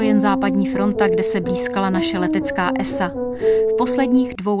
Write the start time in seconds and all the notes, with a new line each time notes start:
0.00 C4
0.72 B3
0.94 A3
1.43 B3
1.92 E4
2.16 D#4
2.40 C#4
2.64 C4
2.90 C#4
3.14 B3
3.40 A3
3.85 B3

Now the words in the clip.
jen západní fronta, kde se blízkala naše letecká ESA. V posledních dvou